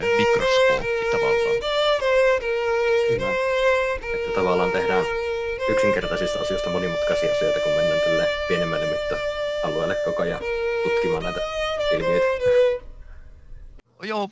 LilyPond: \new Staff \with { instrumentName = "violin" } { \time 4/4 \tempo 4 = 150 ais'4 c''4 ais'2 | d''4 c''4 ais'2 | c''2 ais'2~ | ais'2 c''4 d''4~ |
d''1~ | d''1~ | d''2 ais'2 | dis''4. d''8 c''4 b'4 | }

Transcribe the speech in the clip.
mikroskooppi tavallaan. Kyllä. Että tavallaan tehdään yksinkertaisista asioista monimutkaisia asioita, kun mennään tälle pienemmälle mitta-alueelle koko ajan tutkimaan näitä ilmiöitä. Joo,